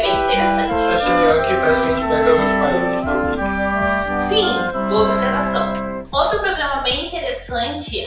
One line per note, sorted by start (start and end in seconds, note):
0.00 0.33 E4
0.00 0.34 G4
0.00 0.67 B4
0.00 0.67 G5
0.33 0.66 G3
0.33 1.00 E4
0.67 1.01 A3
0.67 0.99 C5
0.67 1.33 F5
0.99 1.33 B3
0.99 1.34 D4
0.99 1.33 D5
1.33 1.67 C4
1.33 3.71 C4
1.33 2.00 G4
1.33 2.68 E5
1.67 2.01 B3
2.00 2.35 A3
2.00 3.01 A4
2.35 2.68 G3
2.68 3.02 F3
2.68 3.01 D5
3.01 3.38 D3
3.01 3.36 F4
3.01 3.18 E5
3.19 3.36 F5
3.36 4.04 G3
3.36 4.37 G4
3.36 4.54 D5
3.71 4.05 A3
4.04 4.71 G2
4.04 4.71 B3
4.41 4.72 F4
4.54 6.06 C5
4.71 6.06 C3
4.71 6.06 G3
4.71 6.07 E4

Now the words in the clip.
bem interessante. Achei legal que praticamente pega os países do BRICS. Sim, boa observação. Outro programa bem interessante,